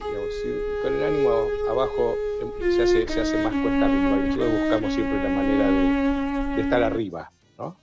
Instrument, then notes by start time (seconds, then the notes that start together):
viola
0.00 G#4
2.60 F4
3.08 D#4
3.51 C#4
4.39 D#4
4.82 C#4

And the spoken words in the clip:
Digamos, con el ánimo abajo em, se hace, se hace más cuesta arriba y nosotros buscamos siempre la manera de, estar arriba, ¿no?